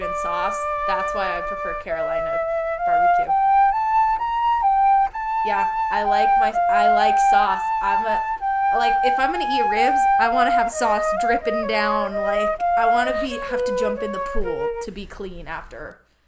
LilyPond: \new Staff \with { instrumentName = "flute" } { \time 4/4 \tempo 4 = 129 d''1 | e''2 f''4 g''4 | a''4 ais''4 g''4 a''4~ | a''4 g''4 f''4 g''4 |
a''2 g''2 | gis''4 g''4 f''4 dis''4 | f''8 dis''8 cis''4 dis''4 f''4 | dis''8 cis''8 b'4 cis''4 ais'4 | }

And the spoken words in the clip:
in sauce. That's why I prefer Carolina barbecue. Yeah, I like my I like sauce. I'm a like if I'm gonna eat ribs, I want to have sauce dripping down. Like I want to be have to jump in the pool to be clean after.